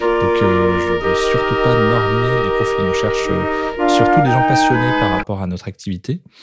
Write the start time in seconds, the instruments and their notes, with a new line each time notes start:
0.00 bassoon A#3, clarinet F4, oboe A#4, flute D5
0.99 bassoon D#3, clarinet G4, flute D#5
3.24 bassoon D#4
3.76 bassoon D4, clarinet F4, flute F5
4.22 clarinet D#4, bassoon D#4, flute G5
4.72 bassoon G#3, oboe B4, flute G#5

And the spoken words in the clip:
Donc, je veux surtout pas normer les profils. On cherche surtout des gens passionnés par rapport à notre activité,